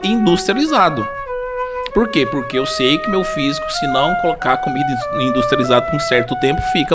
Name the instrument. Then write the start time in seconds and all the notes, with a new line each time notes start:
flute
0.00 F#4
0.66 C#5
1.26 B4
1.89 C#5
2.51 D#5
3.73 F5
4.38 F#5
5.00 D5
5.62 E5
6.26 F#5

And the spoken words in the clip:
industrializado. Por quê? Porque eu sei que meu físico, se não colocar comida industrializada por um certo tempo, fica